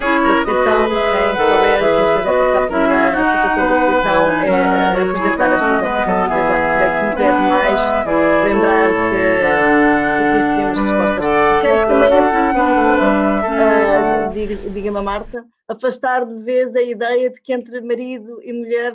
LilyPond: <<
  \new Staff \with { instrumentName = "flute" } { \time 4/4 \tempo 4 = 134 cis''4 dis''4 e''4 fis''4 | e''4 dis''4 e''4 fis''4~ | fis''4 gis''4 fis''4 cis''4 | dis''2 e''2 |
fis''4 e''4 d''4 cis''4~ | cis''4 fis''2. | d''4 fis''4 e''4 fis''4~ | fis''4 e''2 fis''4 | }
  \new Staff \with { instrumentName = "oboe" } { \time 4/4 gis'8 ais'8 b'2.~ | b'2 ais'8 gis'8 fis'4 | b'2 ais'4. gis'8 | fis'4 b'8 a'8 gis'2 |
b'2 gis'4 a'4~ | a'1 | b'4 d''4 cis''8 b'8 a'4 | b'2 a'2 | }
  \new Staff \with { instrumentName = "clarinet" } { \time 4/4 e'4 fis'4 gis'4 a'4 | gis'4 fis'4 e'4 dis'4~ | dis'4 e'8 dis'8 cis'4 fis'8 e'8 | dis'8 cis'8 b2. |
d'4 b4 e'2~ | e'4 d'2.~ | d'4 a'4. g'8 fis'8 e'8 | d'2 cis'4 a4 | }
  \new Staff \with { instrumentName = "bassoon" } { \time 4/4 cis'4 b8 a8 gis4 dis4 | e4 b4 cis'4 dis'4 | b4 e4 fis2 | b8 a8 gis8 fis8 e2 |
b4 gis4 e4 a4 | a,4 d2. | g4 d4 a4 d'8 cis'8 | b8 a8 g4 a4 d4 | }
>>